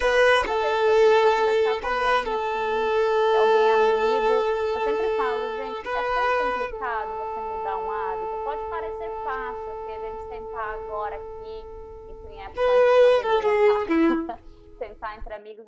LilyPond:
\new Staff \with { instrumentName = "violin" } { \time 4/4 \tempo 4 = 134 b'4 a'2. | b'4 a'2.~ | a'1~ | a'4 b'2 a'4~ |
a'1~ | a'1~ | a'1 | b'4. a'8 gis'4 e'4 | }